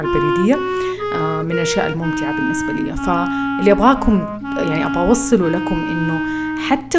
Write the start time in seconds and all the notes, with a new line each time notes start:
0.01 F4
0.49 F#4
0.96 G#4
1.48 A#4
1.99 D#4
2.93 C#4
3.90 G#3
4.40 C#4
5.39 D#4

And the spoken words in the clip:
البريدية آه، من الأشياء الممتعة بالنسبة لي. فاللي أبغاكم يعني أبغى أوصله لكم إنه حتى